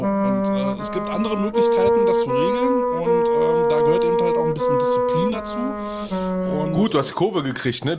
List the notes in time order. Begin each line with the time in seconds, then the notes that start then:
0.00 G3
0.77 G#3
1.52 A#3
2.26 B3
3.03 A#3
4.56 B3
5.31 G#3
6.09 F#3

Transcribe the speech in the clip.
Und äh, es gibt andere Möglichkeiten, das zu regeln. Und ähm, da gehört eben halt auch ein bisschen Disziplin dazu. Und, Gut, du hast die Kurve gekriegt, ne?